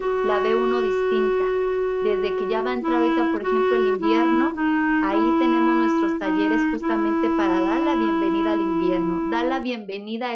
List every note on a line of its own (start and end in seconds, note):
0.00 2.81 F#4
2.81 3.38 E4
3.41 3.97 F#4
3.98 4.53 E4
4.53 5.09 D#4
5.09 6.20 E4
6.20 6.76 D#4
6.80 9.63 E4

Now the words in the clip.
la ve uno distinta. Desde que ya va a entrar ahorita, por ejemplo, el invierno, Ahí tenemos nuestros talleres justamente para dar la bienvenida al invierno, dar la bienvenida a